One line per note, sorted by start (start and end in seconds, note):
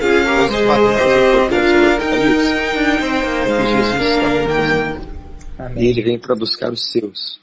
0.00 0.48 C#4
0.00 0.26 F4
0.00 0.25 G#4
0.00 0.50 F5
0.25 0.51 G4
0.25 0.50 A#4
0.48 0.97 G#3
0.48 0.98 G#4
0.48 1.49 C5
0.48 1.50 D#5
0.98 1.50 C4
0.98 1.48 G4
1.48 2.00 D4
1.48 1.97 F4
1.48 2.99 A#4
1.48 1.99 F5
1.99 3.97 D#4
1.99 2.75 D#4
1.99 3.48 G5
2.75 2.99 D4
3.00 3.24 C4
3.00 3.98 C5
3.24 3.46 A#3
3.46 3.95 G#3
3.46 4.47 F5
3.96 4.45 A#3
3.96 4.47 D4
3.96 4.97 A#4
4.45 4.94 D#3
4.45 4.96 A#3
4.45 4.98 G5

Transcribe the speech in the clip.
Mas o fato mais importante sobre o Apocalipse é que Jesus está voltando. Amém. E ele vem para buscar os seus.